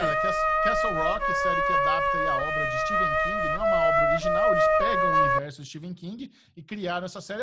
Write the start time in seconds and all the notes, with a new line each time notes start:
0.00 D#5
1.19 C#5
2.38 D#5
3.59 E5
4.21 D#5
4.79 C#5